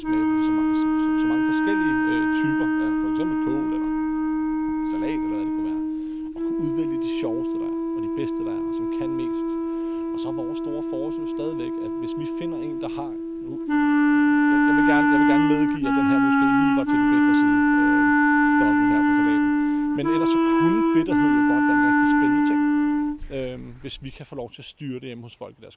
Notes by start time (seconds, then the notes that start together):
0.00 D#4
6.32 E4
13.67 D4
15.81 C#4
16.84 D4
20.01 E4
21.06 D4